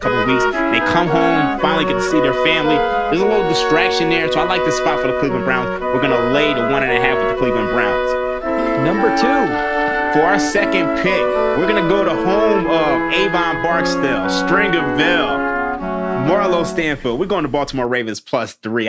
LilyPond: <<
  \new Staff \with { instrumentName = "flute" } { \time 4/4 \tempo 4 = 114 dis''4 e''4 fis''4 cis''4 | dis''4 f''4 fis''2 | dis''2 cis''4 dis''4 | e''4 fis''8 e''8 dis''2 |
e''4 g''4 fis''2 | e''4 d''4 e''8 d''8 cis''4 | b'2 cis''4 b'8 a'8 | gis'2 fis'2 | }
  \new Staff \with { instrumentName = "oboe" } { \time 4/4 b'8 ais'8 gis'4 cis''4 b'8 ais'8 | b'2 cis''2 | b'2 ais'4 b'4~ | b'4 cis''4 b'2 |
a'1~ | a'4 b'2~ b'8 a'8 | gis'2. fis'4~ | fis'4 f'4 cis'2 | }
  \new Staff \with { instrumentName = "clarinet" } { \time 4/4 gis'8 fis'8 e'8 dis'8 cis'4 fis'4~ | fis'4 gis'4 fis'2~ | fis'1 | gis'4 fis'2. |
e'2 d'2 | e'4 fis'4 e'2~ | e'2 cis'2 | d'4 cis'8 b8 a2 | }
  \new Staff \with { instrumentName = "bassoon" } { \time 4/4 gis4 cis'8 b8 ais8 gis8 fis4 | b4 ais8 gis8 ais2 | b2 fis4 b8 ais8 | gis4 ais4 b2 |
c'4 cis'4 d'2 | cis'4 b8 a8 gis4 a4 | e2 f4 fis4 | b,4 cis4 fis2 | }
>>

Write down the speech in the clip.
couple weeks. they come home, finally get to see their family. There's a little distraction there. So I like this spot for the Cleveland Browns. We're gonna lay the one and a half with the Cleveland Browns. Number two. For our second pick, we're gonna go to home of Avon Barksdale, Stringer Bell. Marlo Stanfield, we're going to Baltimore Ravens plus three.